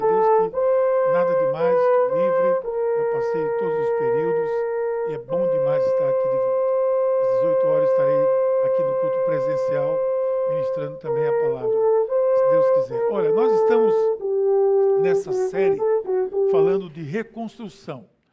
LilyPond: \new Staff \with { instrumentName = "horn" } { \time 4/4 \tempo 4 = 114 a'4 c''2 b'4 | c''4 ais'2.~ | ais'2 c''2~ | c''1~ |
c''1~ | c''4 ais'4 a'4 c''4~ | c''8 ais'8 a'2 g'4~ | g'4 fis'8 g'8 a'8 fis'8 g'4 | }